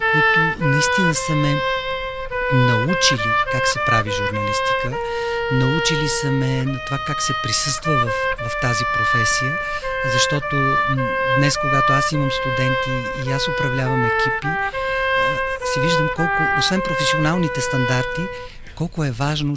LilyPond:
\new Staff \with { instrumentName = "oboe" } { \time 4/4 \tempo 4 = 104 a'4 b'4 c''2 | b'4 c''8 d''8 c''8 d''8 b'8 c''8~ | c''8 ais'2. dis''8~ | dis''4. d''8 c''8 d''4.~ |
d''4 c''4 d''4 c''4 | d''4 c''2 b'4 | a'4 g'8 c''4. b'4 | g'4 c''4 b'2 | }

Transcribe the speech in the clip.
които наистина са ме научили как се прави журналистика, научили са ме на това как се присъства в, в тази професия, защото днес, когато аз имам студенти и аз управлявам екипи, си виждам колко, освен професионалните стандарти, колко е важно,